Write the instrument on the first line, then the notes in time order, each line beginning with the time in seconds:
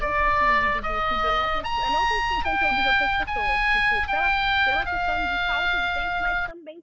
oboe
0.00 D5
0.82 D#5
1.63 A#5
2.44 G5
3.27 G#5
4.07 G5
4.85 F5